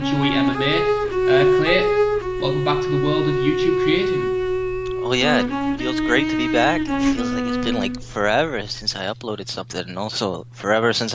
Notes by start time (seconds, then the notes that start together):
0.00 C#4
0.54 G#4
1.11 F#4
1.65 G#4
2.21 F#4
5.21 B3
5.49 C#4
5.79 D#4
6.87 C#4
7.16 B3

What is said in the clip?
Joey MMA. Uh, Clay, welcome back to the world of YouTube creating. Oh, yeah, feels great to be back. It feels like it's been like forever since I uploaded something, and also forever since